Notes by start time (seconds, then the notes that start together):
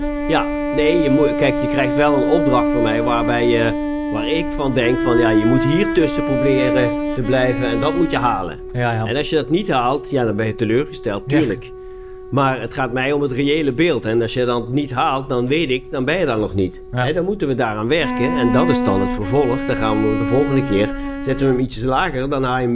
0.00 D4
4.80 E4
5.99 D4
7.23 C#4
8.39 F#4
18.00 B3
19.22 C#4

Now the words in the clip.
Ja, nee, je moet, kijk, je krijgt wel een opdracht van mij waarbij je, waar ik van denk van ja, je moet hier tussen proberen te blijven en dat moet je halen. Ja, ja. En als je dat niet haalt, ja, dan ben je teleurgesteld, Ja. tuurlijk. Maar het gaat mij om het reële beeld. En als je dat niet haalt, dan weet ik, dan ben je daar nog niet. Ja. Dan moeten we daaraan werken. En dat is dan het vervolg. Dan gaan we de volgende keer, zetten we hem ietsjes lager, dan haal je hem